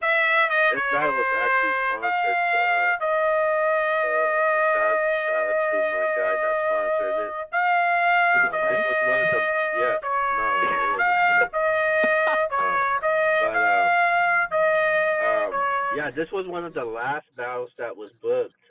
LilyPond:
\new Staff \with { instrumentName = "trumpet" } { \time 4/4 \tempo 4 = 120 e''4 dis''8 cis''8 c''2 | f''2 dis''2~ | dis''1~ | dis''2. f''4~ |
f''4 dis''2. | cis''2 f''4 dis''4~ | dis''4 cis''4 dis''4 f''4~ | f''4 dis''2 cis''4 | }